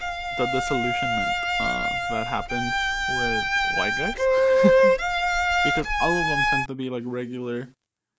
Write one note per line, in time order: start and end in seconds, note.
0.00 2.48 F5
2.48 4.15 G5
4.18 4.98 C5
4.98 5.81 F5
5.84 6.66 G#5